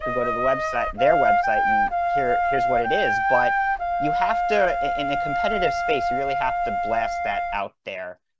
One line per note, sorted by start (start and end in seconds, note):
0.00 0.93 D#5
0.97 1.42 F5
1.42 1.89 G5
1.90 2.83 F5
2.83 3.77 G5
3.78 7.56 F5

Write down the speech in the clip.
could go to the website their website and here here's what it is. But you have to in a competitive space you really have to blast that out there